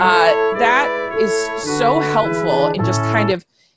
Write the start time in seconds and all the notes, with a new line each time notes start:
0.00 A3 E4 A4 C#5
0.55 G#3 B4 D5
1.10 A3 A4 C#5
1.63 D3 F#4 B4
2.21 E3 E4 G#4
2.48 D4
2.78 A2 C#4 E4 A4